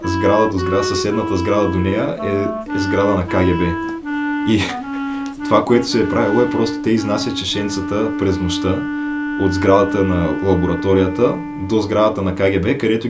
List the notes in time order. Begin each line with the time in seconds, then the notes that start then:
0.01 E4
0.54 F#4
1.07 E4
2.15 A3
2.65 D4
3.25 E4
4.02 D4
4.56 C#4
4.67 B3
4.81 C#4
5.36 D4
5.64 C#4
5.88 D4
6.92 C#4
7.50 D4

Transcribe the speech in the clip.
сграда до сграда, съседната сграда до нея е, е сграда на КГБ. И това, което се е правило е просто те изнасят чешенцата през нощта от сградата на лабораторията до сградата на КГБ, където